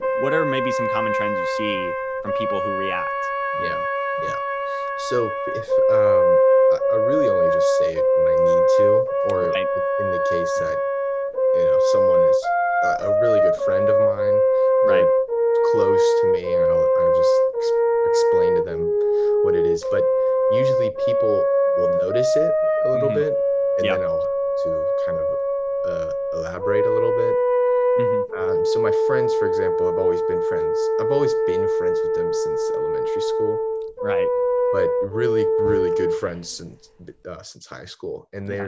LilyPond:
\new Staff \with { instrumentName = "horn" } { \time 4/4 \tempo 4 = 53 c''2 cis''2~ | cis''4 c''4 cis''4 c''4 | cis''2 c''4 f''8 dis''8 | cis''8 c''4 ais'4 c''4 ais'8~ |
ais'8 gis'4 c''4 cis''4 dis''8~ | dis''8 cis''2. b'8~ | b'4 a'2.~ | a'2 b'4 a'4 | }